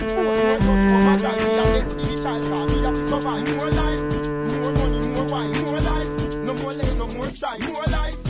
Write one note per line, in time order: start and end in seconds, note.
0.00 0.58 A3
0.58 1.18 G3
1.18 1.79 A3
1.83 7.29 D3